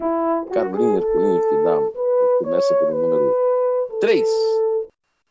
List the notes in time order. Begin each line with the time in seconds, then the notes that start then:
0.00 E4
0.49 F#4
0.74 G#4
0.96 A4
1.94 B4
2.43 C#5
2.91 B4
3.89 A4